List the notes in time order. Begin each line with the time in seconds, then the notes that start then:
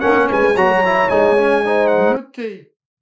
0.00 A#3 C#4 A#4 F#5
0.29 G#3 B4 G#5
0.54 F#3 F#4 C#5 A#5
0.85 E4
1.09 G#3 D#4 G#5
1.37 C#4
1.64 D#4 C5
1.87 F#5